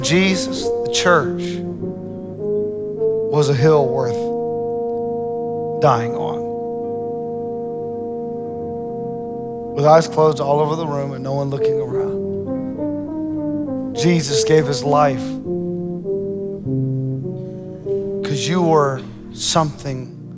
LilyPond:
\new Staff \with { instrumentName = "tuba" } { \time 4/4 \tempo 4 = 101 cis'8 c'8 ais4 f4 fis4 | gis4 a4 ais2~ | ais1~ | ais1~ |
ais2.~ ais8 a8 | g4 c'8 d'8 dis'8 d'8 c'8 ais8 | a8 b8 c'4 f4 g4 | c4 fis4 g2 | }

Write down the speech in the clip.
Jesus, the church was a hill worth dying on. With eyes closed all over the room and no one looking around, Jesus gave his life because you were something